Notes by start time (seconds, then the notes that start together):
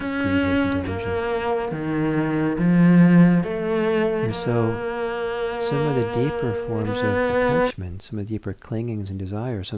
0.00 C#4
0.87 A#3
1.71 D#3
2.58 F3
3.43 A3
4.29 A#3
6.85 B3